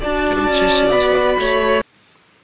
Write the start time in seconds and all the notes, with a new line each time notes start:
0.00 D4 F#4 D5 A5
0.48 C#4
0.91 B3 B5
1.38 A3 C#5